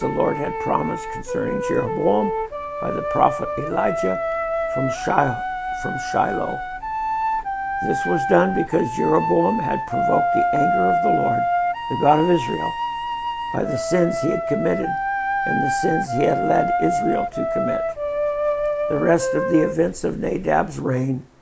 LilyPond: \new Staff \with { instrumentName = "flute" } { \time 4/4 \tempo 4 = 97 a'2 b'4 a'4 | d''2 e''2 | fis''2. a''4 | g''2 a''2 |
f''2. ais''4~ | ais''2 e''2 | g''2 f''2 | e''4 d''2 c''4 | }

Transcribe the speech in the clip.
the Lord had promised concerning Jeroboam by the prophet Elijah from, from Shiloh. This was done because Jeroboam had provoked the anger of the Lord, the God of Israel, by the sins he had committed and the sins he had led Israel to commit. The rest of the events of Nadab's reign